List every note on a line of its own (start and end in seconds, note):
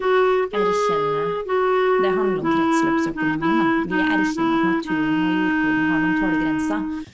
0.00 0.48 F#4
0.51 1.45 G#4
1.45 2.40 F#4
2.40 3.13 E4
3.13 3.38 D#4
3.38 3.86 E4
3.88 4.34 D#4
4.34 4.82 E4
4.84 7.02 D#4